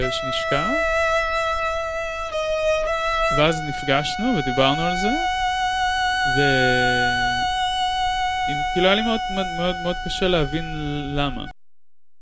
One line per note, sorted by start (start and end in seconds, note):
0.01 2.31 E5
2.31 2.86 D#5
2.86 3.44 E5
3.45 11.51 F#5